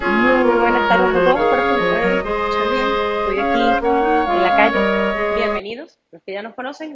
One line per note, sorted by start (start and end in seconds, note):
0.00 0.21 C#4
0.00 0.91 F4
0.00 0.44 G#4
0.00 1.34 C#5
0.25 0.43 C4
0.43 0.65 A#3
0.43 1.14 A#4
0.67 0.89 G#3
0.89 1.11 F#3
0.89 1.36 F#4
1.12 1.34 F3
1.12 1.34 C5
1.34 1.56 D#3
1.34 2.00 G#4
1.34 2.24 C#5
1.34 1.76 F5
1.56 1.78 C#3
1.76 2.01 F3
1.76 3.33 D#5
2.00 2.23 F#3
2.00 2.22 A#4
2.23 3.34 G#3
2.23 3.81 G#4
2.23 3.35 C5
3.34 3.79 C#4
3.34 3.58 C#5
3.34 3.81 F5
3.58 3.80 C5
3.80 4.25 A#3
3.80 4.01 C#4
3.80 5.59 C#5
3.80 4.26 F#5
4.01 4.23 D#4
4.26 4.71 G#3
4.26 4.49 F4
4.26 4.70 F5
4.49 4.71 C#4
4.71 5.14 G3
4.71 5.14 A#4
4.71 5.59 D#5
5.14 5.59 G#3
5.14 5.59 G#4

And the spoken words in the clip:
Muy buenas tardes a todos. Espero que me puedan escuchar bien. Estoy aquí en la calle. Bienvenidos, los que ya nos conocen.